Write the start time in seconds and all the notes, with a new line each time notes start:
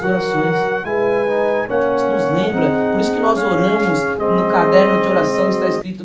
0.00 F#3 F#4 A#4 F#5
0.84 G#3 E4 B4 G#5
1.27 D#4
1.67 A#3 C#4 C#5 F#5
2.51 C4 D#4 G#4
3.33 C#4 F5
4.17 G#3 C4 D#5
5.45 F#4